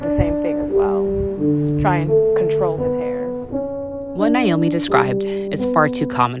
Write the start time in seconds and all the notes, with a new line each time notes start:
0.00 D4
0.70 G3
1.37 D3
2.07 A3
2.77 B3
3.51 C#4
4.18 D4
4.88 G3
5.58 B3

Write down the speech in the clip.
the same thing as well, try and control his hair. What Naomi described is far too common